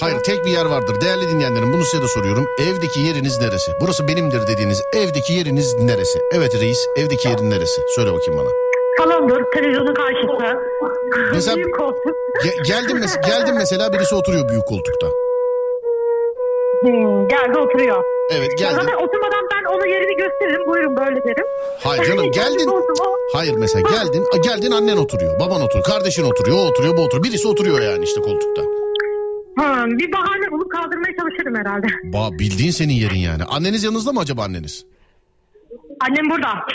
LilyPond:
\new Staff \with { instrumentName = "horn" } { \time 4/4 \tempo 4 = 55 b'2. cis''4~ | cis''4 b'2.~ | b'1 | cis''4. b'4 ais'8 b'4~ |
b'2 cis''2 | b'4. a'8 b'8 gis'8 cis''4 | b'4 gis'2 fis'4~ | fis'1 | }